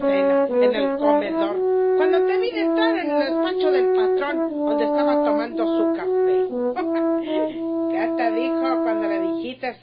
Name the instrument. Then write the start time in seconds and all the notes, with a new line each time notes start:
horn
0.00 C#4
0.48 B3
0.75 C#4
0.98 D4
1.25 E4
1.49 F#4
2.51 E4
3.01 D4
3.25 E4
3.48 F#4
4.27 E4
4.49 D4
5.50 E4
5.99 F#4
6.49 B3
6.77 E4
7.25 D#4
7.50 E4